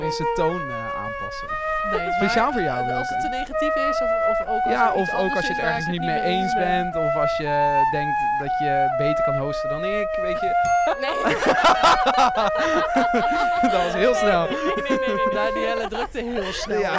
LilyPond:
\new Staff \with { instrumentName = "flute" } { \time 4/4 \tempo 4 = 121 ais'4 cis''2 dis''4 | f''4 fis''2 dis''4 | e''4 fis''4 gis''2 | fis''2 e''4 a''4 |
gis''4 fis''4 e''4 dis''4~ | dis''4 f''4 cis''4 fis''4~ | fis''4 dis''4 f''2 | dis''4 cis''4 c''2 | }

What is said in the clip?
onze toon eh, aanpassen. nee, Speciaal maar, voor jou, eh, Als Wilke. het te negatief is, of, of ook als ja, er iets of ook als je het ergens niet mee eens eens ben. bent. Of als je denkt dat je beter kan hosten dan ik. Weet je, Nee. dat was heel snel. Nee, nee, nee, nee. nee. Danielle drukte heel snel Ja.